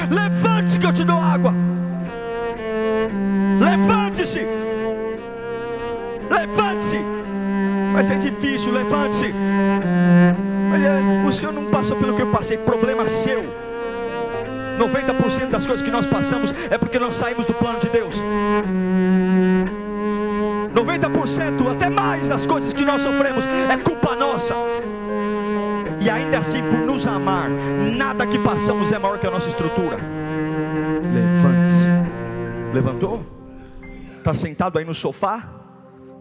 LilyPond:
\new Staff \with { instrumentName = "cello" } { \time 4/4 \tempo 4 = 58 f2 ais8 a8 g4 | a4 ais4 gis4 g4 | gis4 g8 f8 g4 gis4 | a4 ais4 c'4 cis'4 |
ais4. gis8 fis4 gis4 | cis2 cis'8 c'8 ais4 | gis4 dis4 cis4 gis4 | ais4 dis4 f4 ais,4 | }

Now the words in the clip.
Levante-se que eu te dou água. Levante-se. Levante-se. Mas é difícil, levante-se. Mas é, o senhor não passou pelo que eu passei, problema seu. 90% das coisas que nós passamos é porque nós saímos do plano de Deus. 90%, até mais das coisas que nós sofremos é culpa nossa. E ainda assim, por nos amar, nada que passamos é maior que a nossa estrutura. Levante-se. Levantou? Está sentado aí no sofá?